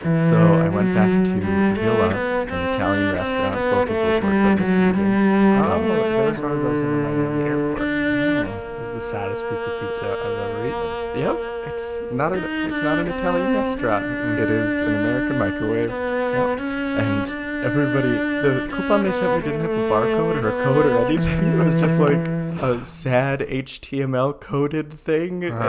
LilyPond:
\new Staff \with { instrumentName = "cello" } { \time 4/4 \tempo 4 = 85 e4 fis4 g8 a8 b8 c'8 | d'8 c'8 b8 a8 g8 fis8 g4 | a4 d2 d'4 | ais1~ |
ais4. dis'8 d'8 c'4 d'8~ | d'2~ d'8 b4 cis'8~ | cis'8 d'2 cis'8 b8 a8~ | a4 b4 e2 | }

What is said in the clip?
So I went back to Villa, an Italian restaurant. Both of those words are misleading. Um, oh, there was one of those in the Miami airport. Oh, It was the saddest pizza pizza I've ever eaten. yep. It's not a. It's not an Italian restaurant. It is an American microwave. Yep. and everybody the coupon they sent me didn't have a barcode or a code or anything. It was just like a sad html coded thing Uh-huh.